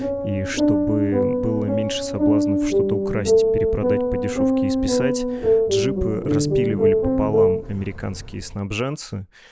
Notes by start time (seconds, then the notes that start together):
0.00 C#4
0.57 D4
1.12 B3
1.67 C#4
2.18 D4
2.70 G3
3.25 A3
3.81 B3
4.35 C4
4.87 B3
5.43 A3
5.68 G3
5.95 F#3
6.25 D3
6.49 G3
6.78 A3
7.02 C4
7.32 A3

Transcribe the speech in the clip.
и чтобы было меньше соблазнов что-то украсть, перепродать по дешевке и списать, джипы распиливали пополам американские снабженцы,